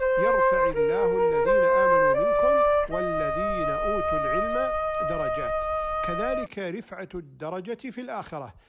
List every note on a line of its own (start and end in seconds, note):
0.00 0.71 C5
0.74 1.45 A#4
1.45 2.14 C5
2.14 2.85 D5
2.89 6.46 D#5